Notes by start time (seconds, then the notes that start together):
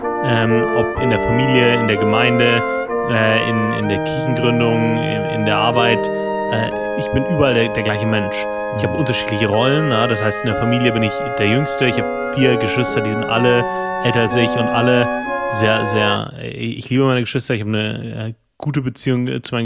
0.00 A#3 D4 F4 D5
0.47 A3
0.96 G3 D4 A#4 E5
1.90 A3 C4 C5 F5
2.85 A#3 F4 A#4 D5
3.81 D#3 D#4 G5
5.72 G3 A#5
6.66 G#3 C5 G#5
9.52 G#4 D#5
10.47 C#4 C#5 F5
11.91 B3
12.37 A3 C#4 F#5
12.87 G#3
13.32 F#3 F#4 A5
14.28 B3 D5 G#5
15.23 C#4 F4 C#5
15.75 B4